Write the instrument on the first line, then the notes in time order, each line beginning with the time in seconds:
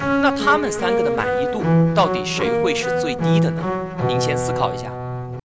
double bass
0.00 C#4
0.39 G#3
0.79 A#3
1.20 B3
1.62 E3
1.99 F#3
2.42 A#3
2.81 B3
3.19 E3
3.61 F#3
4.00 B2